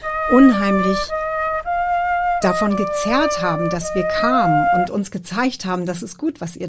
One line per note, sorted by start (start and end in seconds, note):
0.01 0.51 D#5
0.51 1.05 D5
1.08 1.62 D#5
1.64 2.41 F5
2.41 2.68 D#5
2.69 3.77 D5
3.80 4.32 D#5
4.32 4.86 F5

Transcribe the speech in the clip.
unheimlich davon gezerrt haben, dass wir kamen und uns gezeigt haben, das ist gut, was ihr